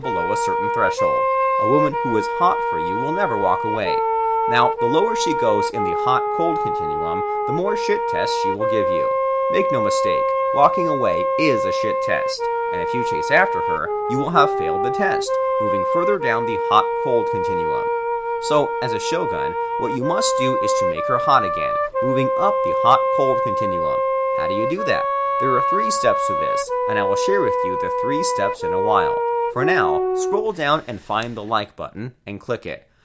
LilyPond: \new Staff \with { instrumentName = "saxophone" } { \time 4/4 \tempo 4 = 63 ais'4 c''4 ais'2 | a'4 ais'4 gis'2 | ais'4 c''2.~ | c''4 ais'4. gis'8 g'4 |
c''4 ais'2.~ | ais'4 c''4 d''4 c''4~ | c''2 cis''2 | b'2 ais'4 fis'4 | }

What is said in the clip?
below a certain threshold. A woman who is hot for you will never walk away. Now, the lower she goes in the hot cold continuum, the more shit tests she will give you. Make no mistake, walking away is a shit test, and if you chase after her, you will have failed the test, moving further down the hot cold continuum. So, as a shogun, what you must do is to make her hot again, moving up the hot cold continuum. How do you do that? There are three steps to this, and I will share with you the three steps in a while. For now, scroll down and find the like button and click it.